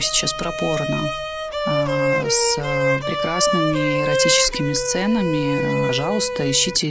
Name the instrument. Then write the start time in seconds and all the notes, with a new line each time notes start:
violin
0.00 D#5
1.52 D5
1.86 C5
2.23 A#4
2.63 C5
3.01 D5
3.73 C5
4.51 B4